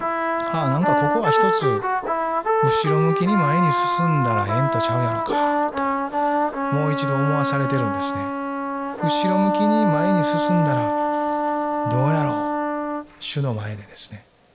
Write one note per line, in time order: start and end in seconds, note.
0.00 0.81 E4
0.82 1.22 D4
1.24 1.61 A4
1.61 1.81 G4
1.82 2.03 F#4
2.06 2.45 E4
2.45 2.84 A4
2.84 3.25 G4
3.26 4.47 F4
4.47 5.29 E4
5.31 5.72 D4
5.72 6.11 C#4
6.11 6.52 D4
6.53 8.98 C#4
8.98 13.06 D4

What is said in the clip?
ああなんかここは一つ後ろ向きに前に進んだらええんとちゃうやろかと。もう一度思わされてるんですね。後ろ向きに前に進んだらどうやろう。主の前でですね。